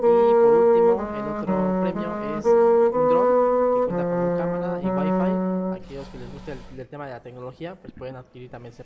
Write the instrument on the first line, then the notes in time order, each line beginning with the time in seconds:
bassoon
0.00 A#3
0.95 G#3
1.45 F#3
1.93 G#3
2.42 A#3
2.91 B3
3.88 F3
4.82 F#3